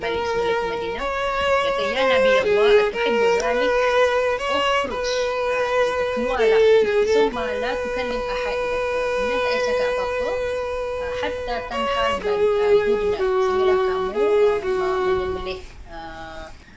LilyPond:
\new Staff \with { instrumentName = "violin" } { \time 4/4 \tempo 4 = 123 ais'2 cis''2 | c''4 gis'4 ais'4 b'4~ | b'4 cis''4 b'2~ | b'4 a'4 gis'8 a'8 b'4~ |
b'1~ | b'1 | cis''4 gis'2 fis'4~ | fis'4 gis'4 fis'2 | }